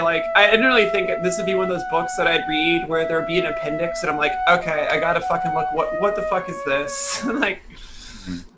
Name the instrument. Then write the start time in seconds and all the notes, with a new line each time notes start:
flute
0.00 E5
1.72 F#5
2.89 E5
4.04 F#5
4.60 D#5
5.19 F#5
5.76 D#5
6.33 C#5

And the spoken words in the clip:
like I didn't really think this would be one of those books that I'd read where there'd be an appendix and I'm like, okay, I gotta fucking look what what the fuck is this? like Mhm.